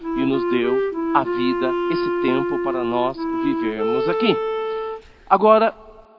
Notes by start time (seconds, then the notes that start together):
0.00 E4
0.29 F4
0.61 G4
0.92 E4
1.23 F4
3.13 E4
3.75 A4